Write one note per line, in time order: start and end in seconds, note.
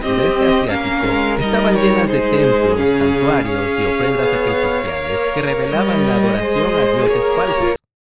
0.00 0.69 C4
0.00 0.68 C4
0.00 0.69 G4
0.00 0.68 D#5
0.68 1.02 A#3
0.68 1.38 C#4
0.68 2.07 A#4
0.68 1.37 F5
1.05 1.40 G#3
1.40 2.09 G3
1.40 2.76 D#4
1.40 1.74 D#5
1.74 2.06 C#5
2.06 2.78 G#3
2.06 3.45 G#4
2.06 2.75 C5
2.76 3.45 C#3
2.76 3.44 C#4
2.76 5.69 F5
3.44 4.14 C#4
3.44 4.81 G#4
3.44 6.38 C#5
4.15 4.84 B3
4.85 5.71 A#3
4.85 6.38 A#4
5.69 6.36 G3
5.69 7.07 D#5
6.36 7.05 G#3
6.36 7.42 G#4
6.36 7.09 C5
7.07 7.76 A#3
7.07 7.76 A#4
7.07 7.76 C#5
7.43 7.58 G4
7.58 7.75 F4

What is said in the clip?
sudeste asiático estaban llenas de templos, santuarios y ofrendas sacrificiales que revelaban la adoración a dioses falsos.